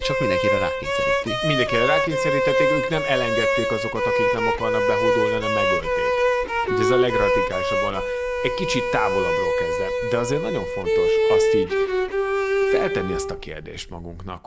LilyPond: \new Staff \with { instrumentName = "violin" } { \time 4/4 \tempo 4 = 144 c''2 cis''4 dis''4 | cis''4 c''2 cis''4~ | cis''4. b'4 ais'8 b'4~ | b'4 cis''4 b'4. ais'8 |
fis'4 b'4 cis''4 b'4~ | b'1~ | b'2 a'2 | g'8 fis'8 g'2. | }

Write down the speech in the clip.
csak mindenkire rákényszeríti. Mindenkire rákényszerítették, ők nem elengedték azokat, akik nem akarnak behódolni, hanem megölték. Ugye ez a legradikálisabb volna. Egy kicsit távolabbról kezdve, de azért nagyon fontos azt így feltenni ezt a kérdést magunknak,